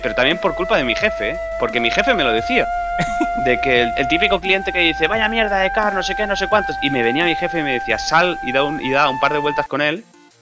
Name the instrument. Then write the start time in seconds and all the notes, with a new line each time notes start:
flute
0.00 E5
1.73 F5
4.41 G5
8.81 A5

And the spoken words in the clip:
Pero también por culpa de mi jefe, ¿eh? porque mi jefe me lo decía. De que el, típico cliente que dice, vaya mierda de car, no sé qué, no sé cuántos. Y me venía mi jefe y me decía, sal y da un, y da un par de vueltas con él.